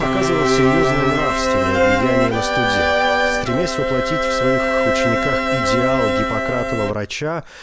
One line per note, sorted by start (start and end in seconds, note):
0.00 1.15 C3
0.00 1.16 C4
0.00 1.13 G4
0.00 1.73 E5
1.15 2.30 C4
1.15 6.91 G4
1.15 2.30 C5
1.73 2.02 F5
2.04 2.31 E5
2.30 3.45 B3
2.30 3.47 D5
2.30 3.45 G5
3.45 6.91 C4
3.45 6.91 C5
3.45 6.91 E5